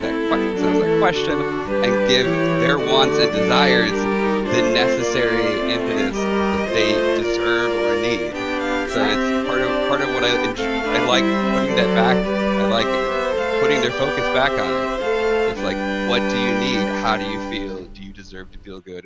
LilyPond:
<<
  \new Staff \with { instrumentName = "violin" } { \time 4/4 \tempo 4 = 108 a'2. b'4 | cis''4 d''2 ais'4 | c''4 d''4. dis''16 f''16 dis''4~ | dis''4 d''2 g''8 f''8 |
e''4 d''4 g''4 f''4 | e''4 d''2 e''4 | f''4 g''4 e''4 f''4 | g''1 | }
  \new Staff \with { instrumentName = "violin" } { \time 4/4 e'4 d'8 e'8 fis'4 g'4~ | g'4 fis'4 a'4 g'4 | f'2. ais'4 | c''4 ais'2 g'4~ |
g'2. a'8 b'8 | c''2 b'4 c''4~ | c''4 d''4 c''2 | b'1 | }
  \new Staff \with { instrumentName = "viola" } { \time 4/4 c'8 b8 a4 d'2 | e'4 a4 d'4. dis'8 | d'8 c'8 ais4 c'4 g'4 | f'2. d'4 |
c'4 d'2 c'8 d'8 | e'8 c'8 a'4 g'2 | a'4 g'2 a'4 | d'1 | }
  \new Staff \with { instrumentName = "cello" } { \time 4/4 a8 g8 fis8 e8 d4 g4 | e4 d4 fis4 g4 | a4 ais4 a4 g4 | a4 ais2 b4 |
c'2 b4 a4 | g4 fis4 g4 c'8 b8 | a4 b4 c'4 a4 | g1 | }
>>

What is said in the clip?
that themselves that question and give their wants and desires the necessary impetus that they deserve or need. So sure. it's part of part of what I enjoy. I like putting that back. I like putting their focus back on it. It's like, what do you need? How do you feel? Do you deserve to feel good?